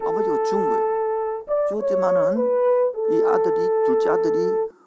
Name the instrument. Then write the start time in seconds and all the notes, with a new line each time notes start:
horn
0.00 A4
1.47 D5
1.79 C#5
2.35 B4
2.94 A4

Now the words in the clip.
아버지가 죽은 거예요. 죽었지만은 이 아들이, 둘째 아들이